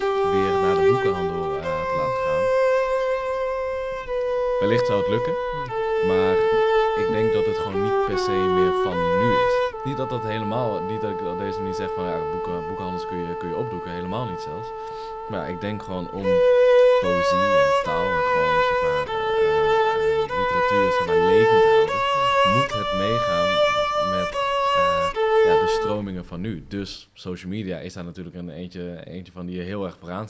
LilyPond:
\new Staff \with { instrumentName = "violin" } { \time 4/4 \tempo 4 = 74 g'2 c''2~ | c''4 b'2 a'4~ | a'4. g'8 fis'4 b'4 | a'1~ |
a'1 | b'4 cis''4 b'4. a'8~ | a'4 b'4 a'4 cis''4 | d''2 cis''4 a'4 | }